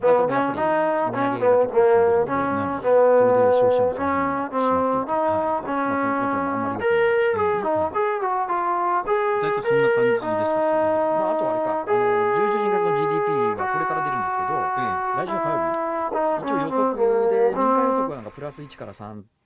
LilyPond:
\new Staff \with { instrumentName = "trombone" } { \time 4/4 \tempo 4 = 106 b8 cis'8 dis'4 cis'8 b8 ais4 | cis'4 b2 cis'4 | c'4 dis'4 cis'2 | ais'4 gis'8 dis'8 gis'8 fis'8 f'4 |
gis'4 ais'4 dis'2~ | dis'4 gis'2. | fis'2. e'4~ | e'8 dis'8 cis'8 c'8 ais4 c'4 | }